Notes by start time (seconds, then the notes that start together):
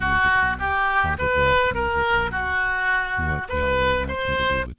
0.00 F#4
0.59 G4
1.18 B4
1.74 A#4
2.31 F#4
3.48 B4
4.08 C5